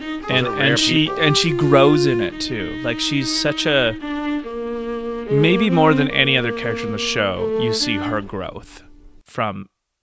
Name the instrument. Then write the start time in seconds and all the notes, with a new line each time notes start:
viola
0.00 D#4
0.22 G#4
0.44 G4
0.64 D#4
1.06 G4
1.46 F4
2.31 D#4
4.01 D4
4.44 A#3
5.26 G#3
5.47 A#3
5.66 C4
6.08 A#3
7.38 A3
7.79 D4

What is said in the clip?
those and and she people. and she grows in it too. Like she's such a maybe more than any other character in the show, you see her growth from